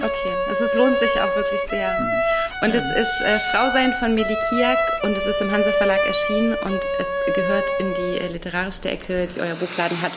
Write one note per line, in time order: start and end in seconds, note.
0.00 1.67 C#5
1.69 2.50 E5
2.50 4.16 F#5
4.18 5.00 E5
5.00 6.67 D5
6.67 8.34 C#5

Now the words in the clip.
Okay, also es lohnt sich auch wirklich sehr. Mhm. Und ja. es ist äh, Frausein von Melikiak und es ist im Hansa Verlag erschienen und es gehört in die äh, literarische Ecke, die euer Buchladen hat.